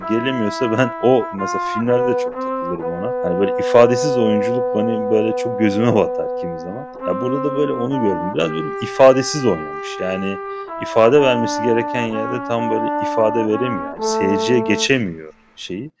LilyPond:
\new Staff \with { instrumentName = "trombone" } { \time 4/4 \tempo 4 = 129 e'2. f'4 | b4 c'4 b2~ | b1~ | b2. c'4~ |
c'4 d'4 g'2~ | g'2. e'4 | d'2 cis'4 d'4~ | d'4 cis'4 a2 | }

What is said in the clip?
gelemiyorsa ben o mesela filmlerde de çok takılırım ona. Hani böyle ifadesiz oyunculuk bana böyle çok gözüme batar kimi zaman. Ya burada da böyle onu gördüm. Biraz böyle ifadesiz oynamış. Yani ifade vermesi gereken yerde tam böyle ifade veremiyor. Yani seyirciye geçemiyor şeyi.